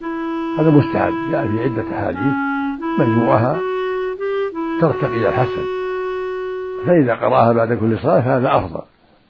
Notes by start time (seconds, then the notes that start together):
0.00 E4
2.10 C#4
2.77 E4
3.49 F#4
4.16 G4
4.51 E4
4.87 F#4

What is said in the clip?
هذا مستحب جاء في عدة أحاديث مجموعها ترتقي إلى الحسن. فإذا قرأها بعد كل صلاة فهذا أفضل.